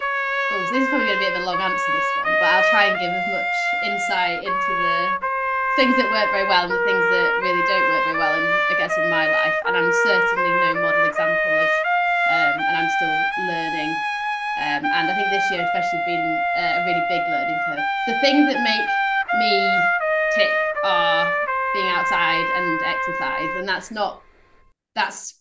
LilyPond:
\new Staff \with { instrumentName = "trumpet" } { \time 4/4 \tempo 4 = 81 cis''4 c''4 cis''4 dis''4 | f''2 cis''4 c''4~ | c''4 ais'4 c''4 d''4 | dis''4 ais'4 c''8 d''8 dis''4 |
f''4 g''4 gis''2 | g''4 f''2. | g''4 gis''8 g''8 f''4 dis''4 | d''4 c''2. | }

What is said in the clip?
Oh, so this is probably going to be a bit of a long answer, this one, but I'll try and give as much insight into the things that work very well and the things that really don't work very well, and I guess in my life. And I'm certainly no model example of, um, and I'm still learning um, and I think this year, especially, has been a really big learning curve. The things that make me tick are being outside and exercise, and that's not that's